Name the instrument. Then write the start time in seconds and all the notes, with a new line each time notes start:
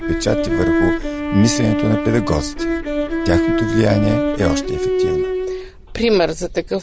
viola
0.00 E4
0.25 D4
0.48 E4
1.02 D4
2.58 E4
2.84 D4
3.09 E4
3.87 D4
4.38 C#4
4.63 F#4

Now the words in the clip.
печати върху мисленето на педагозите. Тяхното влияние е още ефективно. Пример за такъв